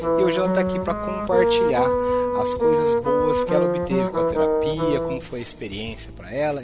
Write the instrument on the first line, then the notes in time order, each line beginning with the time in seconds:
bassoon
0.00 E3
0.44 F#3
0.85 G#3
1.30 A#3
1.73 B3
2.58 A#3
3.03 B3
3.47 F3
3.89 F#3
4.12 E3
4.33 D#3
4.76 E3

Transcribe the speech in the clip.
E hoje ela está aqui para compartilhar as coisas boas que ela obteve com a terapia, como foi a experiência para ela,